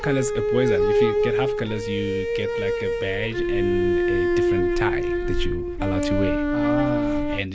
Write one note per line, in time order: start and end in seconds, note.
0.00 1.64 G#4
1.66 3.30 A#4
3.32 5.78 F4
5.78 7.40 D4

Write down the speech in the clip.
colors a boys out if you get half colors you get like a badge and a different tie that you allowed to wear ah. and